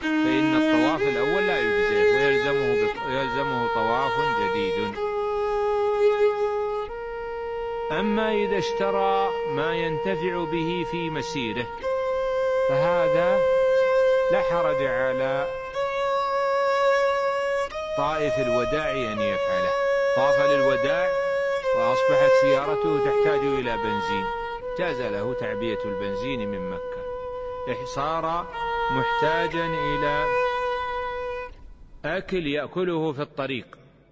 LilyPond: \new Staff \with { instrumentName = "violin" } { \time 4/4 \tempo 4 = 61 dis'4 gis'2 ais'4~ | ais'4 gis'2 ais'4~ | ais'1 | c''1 |
cis''2 dis''4. cis''8~ | cis''2 c''4 gis'4 | ais'4 b'2.~ | b'4 ais'4 b'2 | }